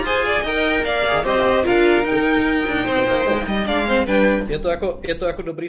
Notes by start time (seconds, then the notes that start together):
0.00 F4 G#4 C5
0.07 G#5
0.25 D5
0.41 D#4 A#4 D#5 G5
0.83 A#3 D5 F5
1.07 G#4
1.24 C4 G4 C5 D#5
1.63 D4 F4 A#4 F5
2.03 D#4 G5
2.66 D4
2.83 C4 C5
3.06 A#3
3.25 G#3
3.47 G3 D#5
3.66 G#3 D4 D5 F5
3.86 C4 C5
4.06 G3 D4 B4 G5